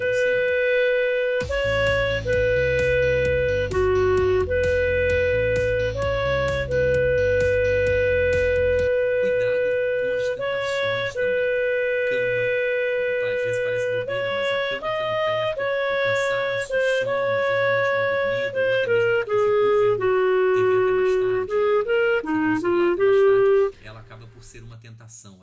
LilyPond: \new Staff \with { instrumentName = "clarinet" } { \time 4/4 \tempo 4 = 81 b'2 cis''4 b'4~ | b'4 fis'4 b'2 | cis''4 b'2.~ | b'2 cis''4 b'4~ |
b'2. cis''4 | dis''4 cis''4. c''8 cis''4~ | cis''4 c''8 ais'8 gis'4 fis'4~ | fis'4 gis'8 ais'8 dis'8 f'8 g'4 | }